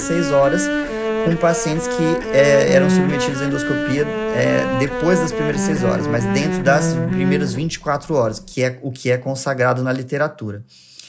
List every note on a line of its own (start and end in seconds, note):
0.00 0.43 C#4
0.43 0.87 D4
0.87 1.31 A3
1.33 1.75 A#3
1.75 2.20 B3
2.23 2.66 A3
2.66 3.10 F#3
3.10 3.32 B3
3.32 3.51 C#4
3.51 3.95 D4
3.99 4.42 A3
4.42 4.87 C4
4.87 5.31 B3
5.31 5.53 A3
5.54 5.76 G3
5.78 5.98 F#3
5.98 6.19 D3
6.19 6.41 G3
6.43 6.63 F#3
6.63 7.08 E3
7.09 7.53 F#3